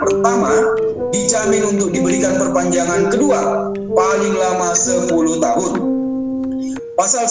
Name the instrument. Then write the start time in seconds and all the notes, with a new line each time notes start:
tuba
0.02 G3
0.47 A3
0.97 B3
1.43 G3
1.94 C4
2.91 G3
3.88 A3
4.84 B3
5.81 C4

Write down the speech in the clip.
pertama dijamin untuk diberikan perpanjangan kedua paling lama 10 tahun. Pasal